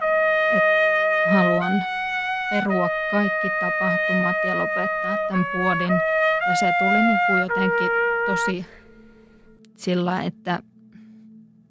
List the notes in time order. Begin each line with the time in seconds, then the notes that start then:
0.00 D#5
1.60 F#5
2.69 D#5
5.32 C#5
5.88 D#5
6.40 F5
7.49 A#4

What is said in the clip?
että haluan perua kaikki tapahtumat ja lopettaa tämän puodin. Ja se tuli niin kuin jotenkin tosi sillä, että